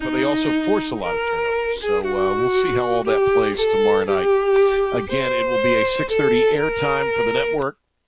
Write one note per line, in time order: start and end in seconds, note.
0.00 1.01 D#4
1.01 1.78 A#4
1.81 2.04 G#4
2.04 3.04 F#4
3.04 3.55 G4
3.57 4.07 A4
4.07 5.08 G4
5.08 6.08 C5
6.08 6.57 A4
6.57 7.58 A#4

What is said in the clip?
but they also force a lot of turnovers. So, uh, we'll see how all that plays tomorrow night. Again, it will be a 630 airtime for the network